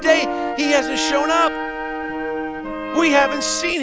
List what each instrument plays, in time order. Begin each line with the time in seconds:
0.00 bassoon D4, clarinet F4, oboe A#4, flute F5
0.56 clarinet D#4, bassoon D#4, flute G5
2.08 bassoon D#3
2.62 bassoon G#3, oboe C5, flute D#5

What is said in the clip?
day. He hasn't shown up. We haven't seen